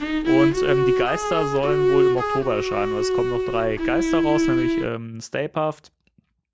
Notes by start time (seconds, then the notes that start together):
0.00 D#4
0.25 E4
0.52 F#4
1.06 G#4
1.63 F#4
2.18 G#4
2.41 F#4
3.78 E4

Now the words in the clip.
Und ähm, die Geister sollen wohl im Oktober erscheinen. weil Es kommen noch drei Geister raus, nämlich ähm, Stapehaft,